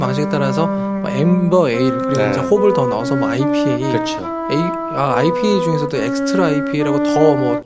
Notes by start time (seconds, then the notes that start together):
0.00 G3
1.71 C4
2.54 B3
2.97 C#4
3.37 D4
3.80 D#4
4.21 E4
5.06 B3
5.92 C#4
6.77 D4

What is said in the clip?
방식에 따라서 뭐 amber ale 그리고 네. 이제 홉을 더 넣어서 뭐 IPA, 그렇죠. A, 아, IPA 중에서도 extra IPA라고 더뭐